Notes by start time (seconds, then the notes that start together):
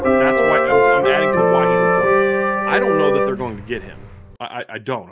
0.00 C4 G4 C5 E5
0.36 A#3
0.67 A3 F4 F5
1.02 G3 G4 E5
1.32 F3 A4 D5
2.02 G3 G4
2.68 B4